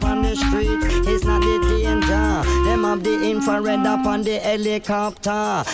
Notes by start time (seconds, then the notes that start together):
0.00 C4
0.32 C#4
0.63 D#4
0.90 F4
1.04 F#4
1.22 F4
1.80 D#4
2.42 F4
3.00 D#4
3.30 C#4
3.63 C4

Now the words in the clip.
on the street is not the danger. Them have the infrared up on the helicopter.